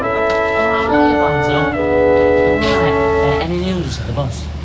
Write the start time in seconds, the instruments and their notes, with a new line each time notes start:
0.00 tuba C#4, trombone E4, horn A4, trumpet E5
0.87 trombone D4, tuba D4, trumpet F#5
1.53 trombone C#4
1.73 trombone B3, horn G#4, trumpet E5
2.59 trombone C#4, tuba C#4, horn A4